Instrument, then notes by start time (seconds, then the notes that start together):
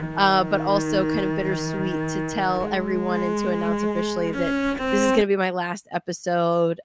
cello
0.00 D#3
2.61 G#3
4.34 C#4
4.77 C4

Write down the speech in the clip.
uh, but also kind of bittersweet to tell everyone and to announce officially that this is going to be my last episode.